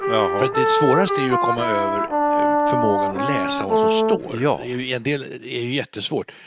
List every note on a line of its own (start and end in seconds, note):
0.00 0.52 G4
0.53 1.05 A4
1.06 1.30 G4
1.30 1.57 F4
1.57 2.09 E4
2.10 3.14 D4
3.15 3.67 C#4
3.67 4.19 A3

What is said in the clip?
För det svåraste är ju att komma över eh, förmågan att läsa vad som står. Ja. En del är ju jättesvårt.